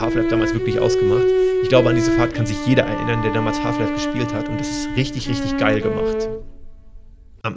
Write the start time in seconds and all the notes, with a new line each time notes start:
0.00 E4
0.58 F#4
1.73 E4
2.32 D4
5.24 C#4
5.80 A3